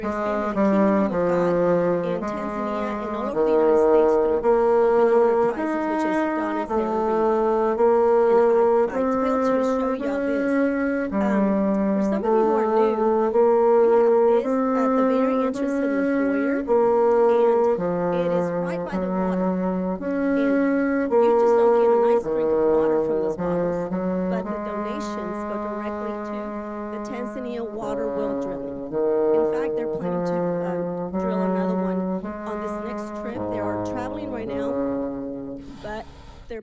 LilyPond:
\new Staff \with { instrumentName = "bassoon" } { \time 4/4 \tempo 4 = 54 gis8 g8 f4 gis4 dis4 | ais4 dis'4 a4 ais4 | c'4 cis'4 g4 a4 | ais4 c'4 cis'4 ais4 |
f4 fis4 cis'4 ais4 | dis4 f8 fis8 gis2~ | gis4 cis4 dis4 f4 | fis4 gis4 gis,4 cis4 | }